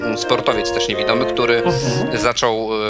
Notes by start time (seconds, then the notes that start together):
0.00 A#3 D4 F4 A#4
0.22 D#4 C5
0.44 F4 A#4 C#5
0.90 A3 F#4 C5 D#5
1.11 F4
1.35 A#3 A#4 C#5
1.59 C5
1.81 D#3 F#4 C#5
2.05 D#4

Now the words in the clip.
sportowiec też niewidomy, który Mhm. zaczął